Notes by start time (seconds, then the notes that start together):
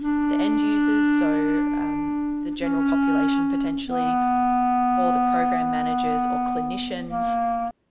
0.00 D4
2.57 C#4
3.85 B3
7.07 A#3